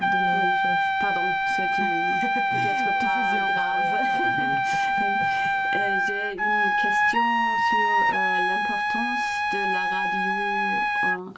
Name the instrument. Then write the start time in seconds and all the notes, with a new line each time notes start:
trumpet
0.00 G5
6.37 G#5
7.13 A#5
8.12 G#5